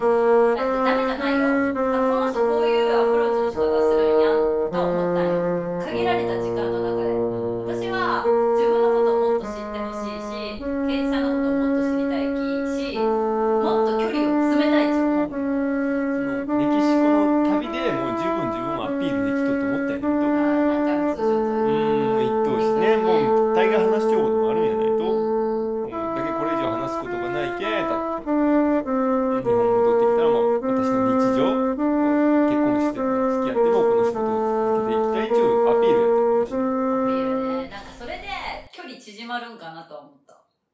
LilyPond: \new Staff \with { instrumentName = "bassoon" } { \time 4/4 \tempo 4 = 51 ais8 c'8 cis'8 c'8 ais4 dis4 | f4 ais,2 ais4 | gis4 cis'2 a4 | d'4 cis'4 d'4 e'4 |
cis'4 d'4 a2~ | a2 e'4 f'8 e'8 | d'8 c'8 ais4 c'4 d'4 | c'8 ais8 a4 ais4 c'4 | }